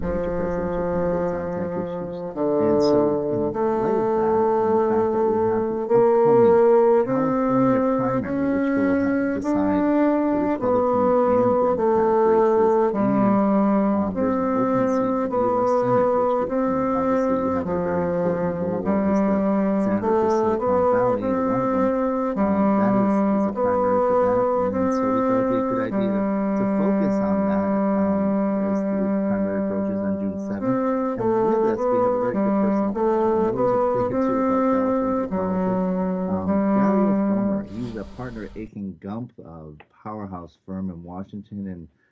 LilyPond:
\new Staff \with { instrumentName = "bassoon" } { \time 4/4 \tempo 4 = 51 f2 d4 a4~ | a4 ais4 c'4 cis'4 | d'4 b4 a4 g4 | c'4 b4 c'4 f4 |
g4 a8 b8 c'4 g4 | b4 c'4 g2~ | g2 c'8 a8 b8 g8 | a8 b8 c'4 fis4 g4 | }